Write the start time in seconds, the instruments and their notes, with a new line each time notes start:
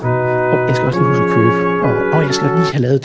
0.00 tuba B2, trombone D#4, horn F#4, trumpet B4
0.91 tuba F3, trombone C#4, horn G#4, trumpet C#5
1.83 tuba F#3, trumpet B4
2.28 horn F#4, trumpet A4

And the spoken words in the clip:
oh, jeg skal også lige huske at købe, og oh, jeg skal lige have lavet